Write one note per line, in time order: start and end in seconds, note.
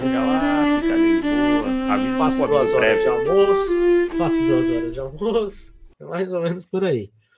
0.00 0.40 C4
0.40 0.81 D4
0.81 1.22 E4
1.22 1.63 D4
1.63 2.45 C4
2.46 3.26 A4
3.26 3.67 G4
3.67 4.08 F4
4.11 4.94 E4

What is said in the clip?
Chega lá, fica ali de boa, avisa faço tipo, duas horas prévio. de almoço, faço duas horas de almoço, mais ou menos por aí.